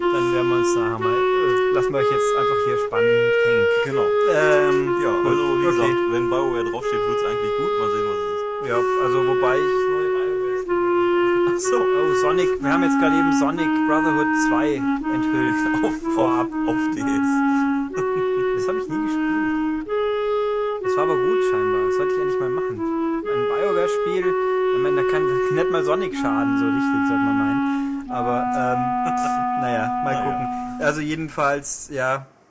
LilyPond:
\new Staff \with { instrumentName = "clarinet" } { \time 4/4 \tempo 4 = 62 f'4 fis'4 gis'4 ais'4 | gis'8 fis'8 f'2 gis'4~ | gis'4 fis'2 f'4 | fis'4 cis'4 dis'4~ dis'16 cis'16 dis'8~ |
dis'8 e'8 dis'8 cis'4 fis'4 dis'8~ | dis'8 gis'4 fis'2 e'8 | gis'4 fis'2 cis'4~ | cis'4 b2. | }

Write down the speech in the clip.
Dann werden wir uns nachher mal, äh, lassen wir euch jetzt einfach hier spannend hängen. Genau. Ähm, Ja, gut, also wie okay. gesagt, wenn BioWare draufsteht, wird's eigentlich gut. Mal sehen, was es ist. Ja, also wobei ich. Das neue BioWare-Spiel hier, was ich auch. Ach so. Oh, Sonic, wir haben jetzt gerade eben Sonic Brotherhood 2 enthüllt. Auf, Vorab. Auf, auf DS. Das habe ich nie gespielt. Das war aber gut scheinbar. Das sollte ich endlich mal machen. Ein BioWare-Spiel, ich meine, da kann nicht mal Sonic schaden, so richtig, sollte man meinen. Aber, ähm, naja, mal Naja. gucken. Also jedenfalls, ja.